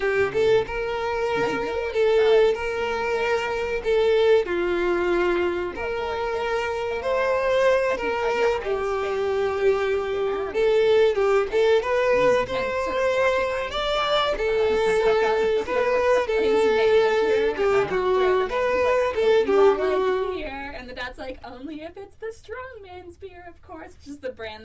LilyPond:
\new Staff \with { instrumentName = "violin" } { \time 4/4 \tempo 4 = 94 g'8 a'8 ais'2 a'4 | ais'2 a'4 f'4~ | f'4 ais'2 c''4~ | c''8 ais'4 g'2~ g'8~ |
g'8 a'4 g'8 a'8 b'4 c''8~ | c''4. d''4 a'4.~ | a'8 b'4 a'2 g'8 | fis'4 b'4 a'8 g'8 fis'4 | }